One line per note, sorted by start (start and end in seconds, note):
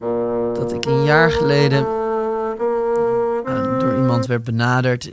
0.00 0.84 A#2
0.84 1.70 A#3
1.70 2.56 A3
2.58 3.43 A#3
3.43 4.26 C4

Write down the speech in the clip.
Dat ik een jaar geleden door iemand werd benaderd.